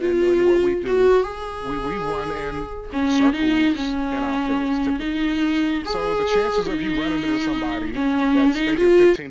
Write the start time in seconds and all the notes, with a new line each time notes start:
0.01 F4
0.86 F#4
1.23 G#4
2.92 C#4
3.33 D#4
3.75 C#4
4.99 D#4
5.85 G#4
6.66 D#4
7.95 C#4
8.55 D#4
8.77 F4